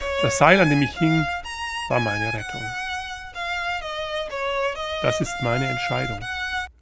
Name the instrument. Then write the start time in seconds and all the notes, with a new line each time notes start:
violin
0.00 C#5
0.45 G#5
0.95 F5
1.44 A#5
1.90 G#5
2.38 F#5
3.34 F5
3.81 D#5
4.30 C#5
4.75 D#5
5.25 F5
6.20 F#5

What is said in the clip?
Das Seil, an dem ich hing, war meine Rettung. Das ist meine Entscheidung.